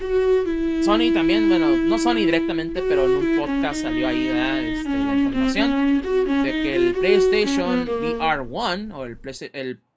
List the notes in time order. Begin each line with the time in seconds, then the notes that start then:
0.00 F#4
0.45 E4
2.75 F#4
3.21 E4
3.44 C#4
3.70 D#4
4.85 C#4
5.33 C4
5.54 C#4
6.04 F#4
6.26 C#4
6.47 D#4
6.72 F4
6.94 F#4
7.43 C#4
7.65 B3
7.86 A#3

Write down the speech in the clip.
Sony también, bueno, no Sony directamente, pero en un podcast salió ahí, ¿verdad? Este, la información de que el PlayStation VR 1 o el, el